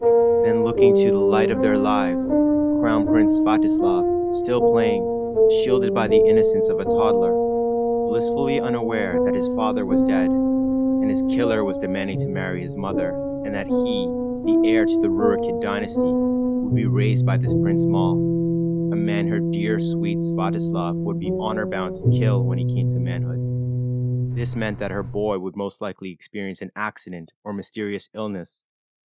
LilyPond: \new Staff \with { instrumentName = "tuba" } { \time 4/4 \tempo 4 = 79 ais4 g4 c'4 d'4 | dis'4 f'4 ais4 a8 g8 | a4 ais2. | b4 c'2 cis'4 |
cis4 cis'4 b4 e'4 | ais4 b4 b,4 e4~ | e1 | fis4 b,2. | }